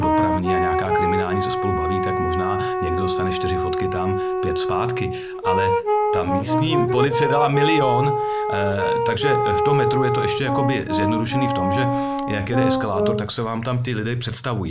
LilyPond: \new Staff \with { instrumentName = "saxophone" } { \time 4/4 \tempo 4 = 144 dis'4 fis'4 gis'4 fis'4~ | fis'1~ | fis'1~ | fis'4 ais'4 gis'4 cis'8 dis'8 |
f'8 fis'16 gis'16 ais'4 gis'2~ | gis'4 ais'4 gis'2~ | gis'4 cis'4 dis'4 cis'4~ | cis'2 c'4 gis4 | }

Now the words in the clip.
dopravní a nějaká kriminální se spolu baví, tak možná někdo dostane čtyři fotky tam, pět zpátky. Ale ta místní policie dala milion, eh, takže v tom metru je to ještě jakoby zjednodušený v tom, že jak jede eskalátor, tak se vám tam ty lidé představují,